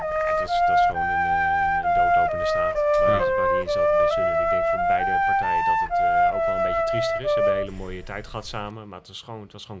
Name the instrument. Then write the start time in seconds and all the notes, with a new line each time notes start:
flute
0.00 D#5
0.47 F5
0.94 G5
1.83 F5
2.28 D#5
2.74 D5
3.18 C5
3.66 D5
4.10 E5
4.77 F5
4.97 G5
5.42 A5
5.89 F5
6.31 E5
7.23 D5